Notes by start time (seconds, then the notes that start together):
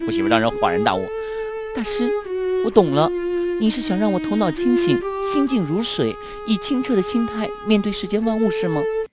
0.00 E4
0.47 G#4
0.91 A4
1.82 G#4
2.25 F#4
2.75 F4
3.65 D#4
4.56 F4
5.01 G4
5.47 G#4
8.22 A4